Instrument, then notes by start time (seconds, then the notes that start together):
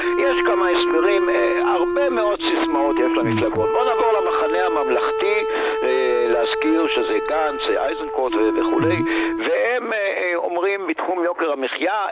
clarinet
0.00 F4
2.38 E4
3.53 A4
8.27 E4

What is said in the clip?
יש כמה הסברים, אה, הרבה מאוד סיסמאות יש למפלגות. בואו נעבור למחנה הממלכתי, אה, להזכיר שזה גנץ, איזנקוט ו- וכולי, והם אה, אה, אומרים בתחום יוקר המחיה,